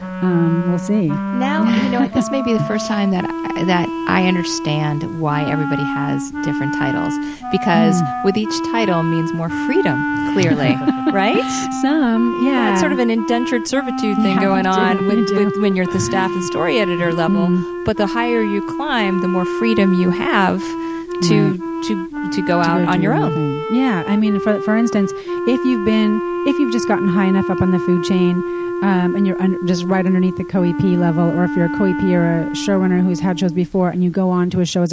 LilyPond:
\new Staff \with { instrumentName = "clarinet" } { \time 4/4 \tempo 4 = 57 fis4 g4 a4 e'4~ | e'4 cis'4 d'4 b4 | e'4 d'4 c'4. f'8~ | f'8 e'8 c'4 g'4 f'4~ |
f'4 e'4 f'4. e'8 | f'8 e'8 d'4 a'4 g'4 | f'1~ | f'4 d'2. | }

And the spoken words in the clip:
Um, we'll see. Now you know this may be the first time that that I understand why everybody has different titles because Hmm. with each title means more freedom. Clearly, right? Some, yeah, It's sort of an indentured servitude thing Yeah, going do, on with, with when you're at the staff and story editor level. Mhm. But the higher you climb, the more freedom you have to Right. to to go to out go on your own. Yeah, I mean, for for instance, if you've been if you've just gotten high enough up on the food chain, um, and you're un- just right underneath the co-EP level, or if you're a co-EP or a showrunner who's had shows before, and you go on to a show as